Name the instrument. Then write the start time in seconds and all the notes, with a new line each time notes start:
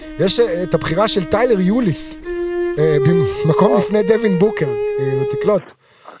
viola
0.00 D#4
2.23 F4
2.78 G4
3.33 G#4
3.89 A#4
4.43 G#4